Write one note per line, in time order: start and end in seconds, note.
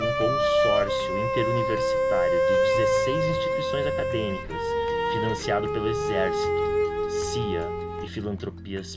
0.00 0.86 D5
0.86 4.45 C5
4.49 5.39 A#4
5.42 8.08 G#4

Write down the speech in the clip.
um consórcio interuniversitário de 16 instituições acadêmicas, financiado pelo Exército, CIA e filantropias